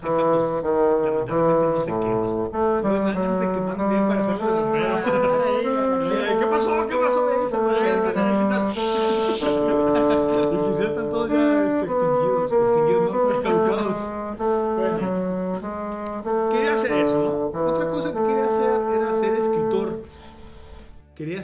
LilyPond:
\new Staff \with { instrumentName = "bassoon" } { \time 4/4 \tempo 4 = 96 e4 dis4 e4 a,4 | a8 g8 fis4 g4 a4 | b4 c'4 a4 b4 | a4 g4 a4 d4~ |
d2 d'4 b4 | ais4 b8 a8 gis4 a4 | fis4 gis4 a4 d4 | e4 a2. | }